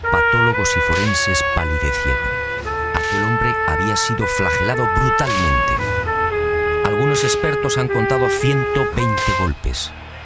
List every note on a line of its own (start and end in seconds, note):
0.03 0.53 A#4
0.53 1.05 B4
1.05 1.58 C#5
1.58 2.63 B4
2.65 4.20 A4
4.20 4.72 B4
4.73 5.25 A4
5.25 5.78 C#5
5.78 6.05 B4
6.06 6.31 A4
6.31 7.88 G#4
7.88 8.39 G4
8.39 8.92 G#4
8.97 9.47 C5